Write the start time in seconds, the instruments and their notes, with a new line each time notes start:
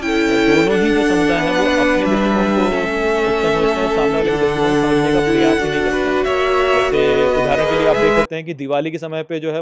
0.00 cello C#4, viola E4, violin A4 G5
0.68 cello D4, viola D4, violin F#5
1.34 cello B3, violin B4
2.04 cello G3, violin E5
2.70 cello A3, viola C#4, violin A4
4.23 cello D3, viola D4, violin F#5
5.26 viola E4
5.58 cello D4, viola F#4
5.92 violin B4
6.23 cello A#3, violin C#5 E5
6.92 cello B3, violin B4 D#5
7.58 cello A#3, viola G#4
7.93 cello G#3, violin E5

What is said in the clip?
दोनों ही जो समुदाय हैं वो अपने दृष्टिकोण को उत्तम समझते हैं और सामने वाले के दृष्टिकोण को समझने का प्रयास ही नहीं करते हैं। जैसे उदाहरण के लिए आप देख सकते हैं कि दिवाली के समय पे जो है